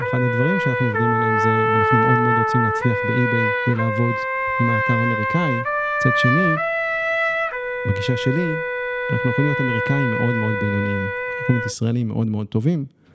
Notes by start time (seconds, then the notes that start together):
0.00 B4
0.93 A4
2.80 B4
3.77 C5
5.64 D5
6.56 E5
7.51 B4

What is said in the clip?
אחד הדברים שאנחנו עובדים עליהם זה, אנחנו מאוד מאוד רוצים להצליח באי-ביי ולעבוד עם האתר האמריקאי. מצד שני, בגישה שלי, אנחנו יכולים להיות אמריקאים מאוד מאוד בינוניים, אנחנו יכולים להיות ישראלים מאוד מאוד טובים,